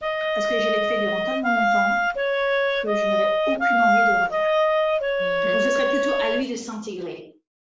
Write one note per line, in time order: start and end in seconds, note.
0.01 1.43 D#5
1.43 2.14 F5
2.15 2.86 C#5
2.86 3.57 D#5
3.59 4.30 F5
4.30 5.00 D#5
5.00 6.43 C#5